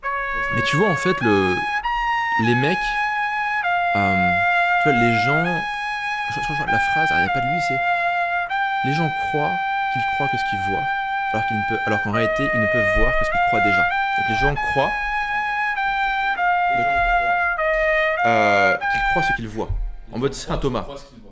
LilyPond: \new Staff \with { instrumentName = "trumpet" } { \time 4/4 \tempo 4 = 99 cis''2 gis''4 ais''4 | gis''2 f''2~ | f''4 gis''2 g''4 | f''2 g''2~ |
g''1 | dis''2 f''4 g''4 | gis''2 g''4 f''4~ | f''4 dis''4 f''4 g''4 | }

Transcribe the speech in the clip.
Ouais, mais tu vois, en fait, le, les mecs, euh, tu vois, les gens, je, je- je- la phrase, il n'y a pas de lui, c'est les gens croient qu'ils croient que ce qu'ils voient, alors qu'ils ne peuvent, alors qu'en réalité, ils ne peuvent voir que ce qu'ils croient déjà. Donc les gens croient attends. Les Donc- gens croient. euh, qu'ils croient ce qu'ils voient, Les En mode Saint Thomas.